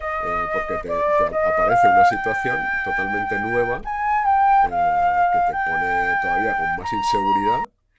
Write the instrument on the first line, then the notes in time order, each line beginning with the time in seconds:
flute
0.00 D#5
0.87 D5
1.31 D#5
1.69 F5
2.10 G5
3.85 G#5
4.25 G5
4.70 F5
5.52 G5
6.82 A#5